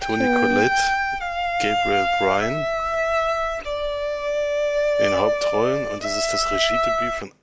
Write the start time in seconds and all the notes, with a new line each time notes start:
0.00 G5
1.20 F5
2.40 E5
3.64 D5
6.00 E5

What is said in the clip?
Toni Collette, Gabriel Bryan in den Hauptrollen und es ist das Regiedebüt von